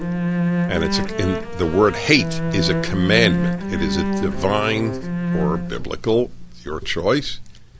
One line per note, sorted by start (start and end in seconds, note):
0.00 0.71 F3
0.71 1.07 G3
1.07 1.43 A3
1.43 2.14 A#3
2.17 2.87 E3
2.87 3.58 F3
3.59 4.31 G3
4.33 5.02 C3
5.02 5.73 F3